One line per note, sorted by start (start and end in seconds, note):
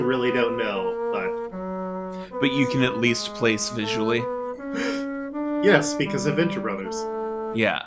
0.00 0.73 B3
0.73 1.49 A#3
1.51 2.27 F#3
2.30 3.03 B3
3.03 3.79 G#3
3.80 4.16 A3
4.16 4.54 B3
4.57 5.32 C#4
5.32 6.04 D4
6.04 6.80 G3
6.82 7.58 A3